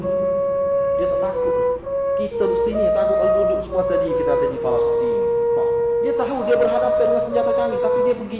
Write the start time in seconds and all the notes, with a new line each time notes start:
0.00 C#5
1.33 B4
1.82 C#5
2.31 A#4
2.71 D#5
3.68 C#5
4.07 B4
4.53 A#4
6.38 D#5
7.29 C#5
7.69 B4